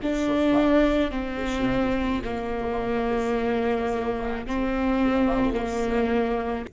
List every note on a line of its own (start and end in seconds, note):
0.02 1.11 D4
1.11 2.22 C4
2.24 4.46 A#3
4.46 5.53 C4
5.53 6.64 A#3